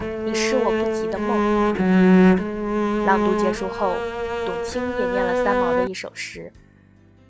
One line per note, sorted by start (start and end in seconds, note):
0.00 1.15 A3
1.16 1.74 G#3
1.78 2.37 F#3
2.37 3.55 G#3
3.55 4.73 A#3
4.73 5.87 B3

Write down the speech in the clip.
《你是我不及的梦》。朗读结束后，董卿也念了三毛的一首诗